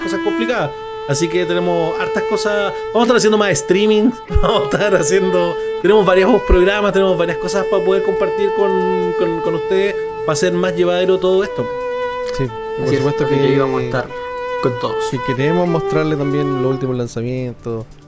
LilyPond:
\new Staff \with { instrumentName = "violin" } { \time 4/4 \tempo 4 = 113 e'4 a'2.~ | a'1 | gis'4 a'2 b'4~ | b'4 a'2.~ |
a'1~ | a'4. b'2 a'8~ | a'2~ a'8 b'4. | a'8 b'8 a'8 g'4 fis'4. | }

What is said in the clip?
cosas complicadas. Así que tenemos hartas cosas. Vamos a estar haciendo más streaming. Vamos a estar haciendo. Tenemos varios programas, tenemos varias cosas para poder compartir con, con, con ustedes para hacer más llevadero todo esto. Sí, y por es, supuesto así que, que ahí vamos a estar con todos. si queremos mostrarle también los últimos lanzamientos.